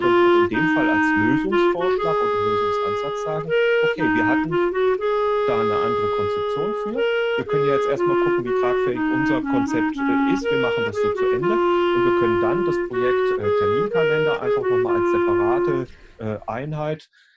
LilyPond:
\new Staff \with { instrumentName = "clarinet" } { \time 4/4 \tempo 4 = 121 f'4 dis'2 f'8 fis'8 | gis'2. ais'4 | dis'4 f'8 fis'8 gis'2~ | gis'2 ais'4 gis'4 |
f'4 fis'4 dis'4 cis'8 dis'8 | cis'4 ais'4 gis'8 fis'8 f'4~ | f'2 fis'4 gis'4 | ais'4 gis'8 fis'8 f'2 | }